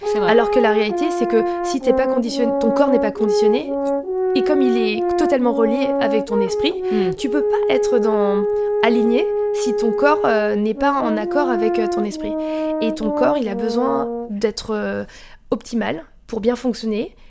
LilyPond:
\new Staff \with { instrumentName = "horn" } { \time 4/4 \tempo 4 = 134 gis'2 f'2 | c'4 cis'2 gis'4 | cis'4 fis'2 f'4 | cis'2 ais'8 gis'8 fis'4 |
gis'1~ | gis'1 | cis'8 dis'8 f'2 dis'4~ | dis'4 d'4 ais2 | }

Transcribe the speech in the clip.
Alors que la réalité, c'est que si t'es pas conditionné, ton corps n'est pas conditionné, et comme il est totalement relié avec ton esprit, hmm. tu peux pas être dans aligné si ton corps euh, n'est pas en accord avec euh, ton esprit. Et ton corps, il a besoin d'être euh, optimal pour bien fonctionner.